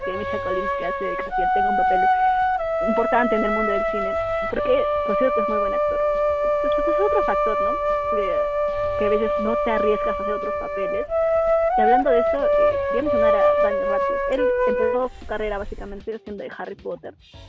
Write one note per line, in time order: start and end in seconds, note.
0.00 1.29 C#5
1.29 2.57 F#5
2.57 4.53 E5
4.55 11.07 D5
11.08 11.69 E5
11.69 12.02 F#5
12.04 12.36 E5
12.40 12.71 D5
12.71 13.03 C#5
13.04 13.68 D5
13.68 14.34 C#5
14.36 15.01 B4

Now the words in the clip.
que Misha Collins, que hace de Cassiel, tenga un papel importante en el mundo del cine, porque considero que es muy buen actor. Entonces, es otro factor, ¿no? que a veces no te arriesgas a hacer otros papeles. Y hablando de eso, eh, quería mencionar a Daniel Radcliffe. Él empezó su carrera básicamente siendo de Harry Potter.